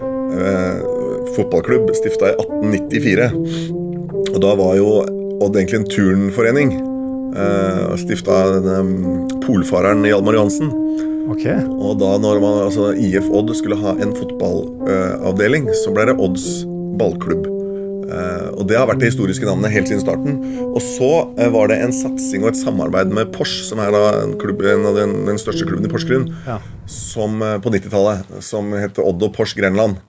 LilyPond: \new Staff \with { instrumentName = "tuba" } { \time 4/4 \tempo 4 = 73 c'4 b4 a4 d'8 d8 | e8 f8 g2. | c'4 f4 g4 c'4 | d'4 dis'4 c'4 d'4 |
dis'4 b4 c'8 b8 a8 c'8 | f4 g2 c4 | c'4 b4 c'2 | fis4 gis4 a4 e4 | }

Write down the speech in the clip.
Eh, fotballklubb stifta i 1894. Og da var jo Odd egentlig en turnforening. Eh, stifta denne mm, polfareren Hjalmar Johansen. Ok. Og da når man, altså IF Odd skulle ha en fotballavdeling, så ble det Odds ballklubb. Eh, og Det har vært det historiske navnet helt siden starten. Og så eh, var det en satsing og et samarbeid med Porsche, som er da en, klubb, en av den, den største klubben i Porsgrunn, Ja. som, eh, på 90-tallet, som heter Odd og Porsche Grenland.